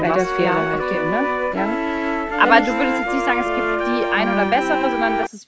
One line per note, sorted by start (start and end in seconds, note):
0.00 0.77 A#3
0.00 1.50 F#4
0.00 0.79 C#5
0.00 0.79 F#5
0.77 1.52 B3
0.77 1.54 B4
0.77 1.54 D5
1.52 2.27 C#4
1.52 2.28 E4
1.52 3.05 A4
1.52 2.30 E5
2.28 2.65 D4
2.28 2.66 D4
2.28 3.79 F5
2.65 3.03 C4
2.65 3.03 E4
3.03 3.40 A#3
3.03 4.54 F4
3.03 4.54 D5
3.44 3.79 A3
3.79 4.16 A#3
3.79 5.27 G5
4.16 4.53 G3
4.54 4.92 C4
4.54 5.27 E4
4.54 5.27 G4
4.92 5.27 A#3